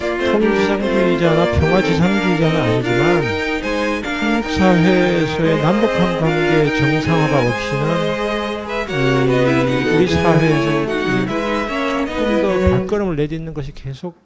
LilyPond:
<<
  \new Staff \with { instrumentName = "violin" } { \time 4/4 \tempo 4 = 149 d''8 c''8 ais'4 c''4 d''4 | g''4 f''4 dis''4 f''4 | g''4 gis''4 f''4 g''4~ | g''4. dis''2 f''8~ |
f''8 g''4 gis''2 dis''8~ | dis''4. e''8 fis''4 dis''8 e''8 | fis''4 gis''2 fis''4 | e''2 dis''4 cis''4 | }
  \new Staff \with { instrumentName = "violin" } { \time 4/4 f'4 g'4 f'2 | g'8 a'8 ais'4. a'8 ais'4~ | ais'4 c''4 ais'2~ | ais'4. c''2 ais'8~ |
ais'4. gis'8 ais'8 c''4.~ | c''4. b'8 cis''4 b'4~ | b'8 a'8 gis'4 cis''4 fis'4 | b'4 cis''4 b'2 | }
  \new Staff \with { instrumentName = "viola" } { \time 4/4 ais8 c'8 d'4 c'4 ais4~ | ais8 c'8 d'4 dis'4 f'4 | dis'2 d'4 dis'4~ | dis'2 gis'4. f'8~ |
f'8 dis'2 gis'4.~ | gis'2 fis'4. e'8 | dis'4 e'2 dis'4 | e'8 dis'8 cis'4 dis'8 e'8 fis'4 | }
  \new Staff \with { instrumentName = "cello" } { \time 4/4 ais8 a8 g4 a4 ais4 | dis4 ais4 c'4 d'4 | dis'4 gis4 ais4 dis'4~ | dis'8 dis4 gis8 ais8 c'4 d'8~ |
d'8 dis'4 c'4 gis4.~ | gis2 ais4 b4 | b,4 e4 a4. fis8 | gis4 ais4 b4 fis4 | }
>>